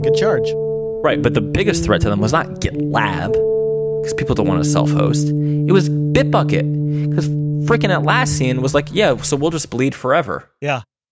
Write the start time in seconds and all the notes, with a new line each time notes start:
0.00 A3
1.08 D3
1.63 E3
2.16 F#3
2.70 D3
3.25 A3
4.33 D3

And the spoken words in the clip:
could charge. Right? But the biggest threat to them was not GitLab, because people don't want to self-host. It was Bitbucket, because freaking Atlassian was like, yeah, so we'll just bleed forever Yeah.